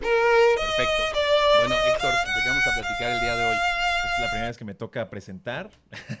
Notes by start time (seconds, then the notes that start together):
0.03 A#4
0.56 D#5
1.13 D5
1.67 D#5
1.99 F5
2.25 F#5
2.82 F5